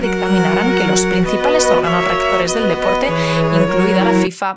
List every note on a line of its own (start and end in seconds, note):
0.00 1.23 F#3
0.00 3.04 F#4
0.00 1.22 A#4
0.00 1.25 F#5
1.23 1.84 B3
1.23 1.84 B4
1.23 1.83 D#5
1.83 2.45 A#3
1.83 2.45 C#5
1.83 2.45 E5
2.45 3.07 B3
2.45 3.66 B4
2.45 3.07 D#5
3.04 3.68 E3
3.04 3.66 G#4
3.04 4.27 C#5
3.66 4.27 F#3
3.66 3.98 F#4
3.66 4.27 A#4
3.98 4.27 E4